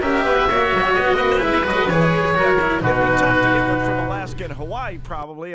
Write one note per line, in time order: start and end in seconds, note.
0.00 0.24 C#4
0.00 0.48 G4
0.00 0.23 A#4
0.00 0.94 E5
0.24 0.47 B3
0.24 0.49 B4
0.48 0.72 A#3
0.48 1.39 F#4
0.48 1.16 C#5
0.72 0.96 F#3
0.94 1.17 B3
0.94 1.40 D#5
1.16 1.41 A#3
1.16 2.33 B4
1.39 1.66 G#3
1.39 1.62 E4
1.39 1.65 E5
1.64 1.88 F#3
1.64 1.87 F#4
1.64 1.88 D#5
1.88 2.34 E3
1.88 2.34 G#4
1.88 2.81 C#5
2.34 2.81 F#3
2.34 2.58 F#4
2.34 2.82 A#4
2.61 2.79 E4
2.79 4.22 B2
2.79 4.20 D#4
2.79 4.23 F#4
2.79 4.22 B4